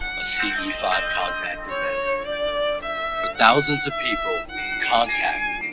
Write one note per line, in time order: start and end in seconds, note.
0.00 0.56 F#5
0.56 1.68 D#5
1.68 2.24 C#5
2.24 2.80 D5
2.82 3.34 E5
3.34 3.89 F#5
3.89 4.45 E5
4.49 5.05 F#5
5.05 5.61 G#5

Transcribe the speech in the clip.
a CE5 contact event. For thousands of people, contact